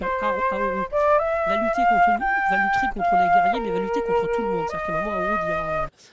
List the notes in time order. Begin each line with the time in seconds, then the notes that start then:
0.01 C5
0.91 D5
1.18 E5
1.74 F5
2.19 G5
2.98 F5
3.53 A#4
4.69 D#5